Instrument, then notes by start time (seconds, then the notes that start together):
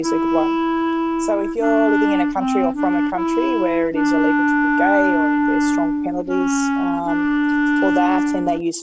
clarinet
0.00 E4
1.58 D4
2.35 C4
2.73 D4
3.13 E4
3.91 D4
6.25 C#4
7.03 D4